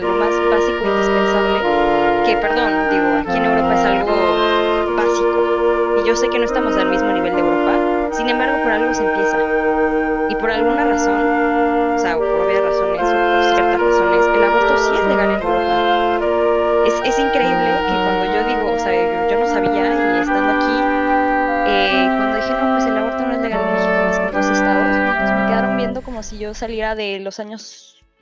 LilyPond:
<<
  \new Staff \with { instrumentName = "flute" } { \time 4/4 \tempo 4 = 74 d''4 dis''4 f''4 g''4 | f''4 dis''4 d''2 | dis''8 f''4. g''2~ | g''4 f''2 d''4 |
f''4 d''4~ d''16 dis''8. f''4 | d''4 g''4 fis''4 f''4~ | f''4 g''4. f''8 e''4~ | e''4 d''4 b'4 e''4 | }
  \new Staff \with { instrumentName = "oboe" } { \time 4/4 ais'1 | a'8 ais'8 c''4 ais'2~ | ais'1~ | ais'1 |
c''4 ais'2 c''4 | ais'1~ | ais'8 gis'8 g'2.~ | g'4 a'4 g'2 | }
  \new Staff \with { instrumentName = "clarinet" } { \time 4/4 f'4 g'4 f'4 dis'8 d'8 | c'4 f'2. | dis'4 f'4 dis'2~ | dis'4 d'2 g'4 |
f'2 g'4 f'4~ | f'4 dis'2. | d'2. c'4~ | c'4 a4 d'4 g4 | }
  \new Staff \with { instrumentName = "bassoon" } { \time 4/4 ais4 g4 d4 dis4 | f4 a4 ais2 | c'4 d'4 dis'4 dis4~ | dis4 ais2. |
a4 ais4 a8 g8 a4 | ais4 dis8 f8 fis8 gis8 ais4~ | ais4 b2 c'4~ | c'4 fis4 g4 c4 | }
>>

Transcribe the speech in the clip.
lo más básico e indispensable, que perdón, digo, aquí en Europa es algo básico. Y yo sé que no estamos al mismo nivel de Europa, sin embargo, por algo se empieza. Y por alguna razón, o sea, por obvias razones o por ciertas razones, el aborto sí es legal en Europa. Es, es increíble que cuando yo digo, o sea, yo, yo no sabía y estando aquí, eh, cuando dije, no, pues el aborto no es legal en México más que en dos estados, bueno, me quedaron viendo como si yo saliera de los años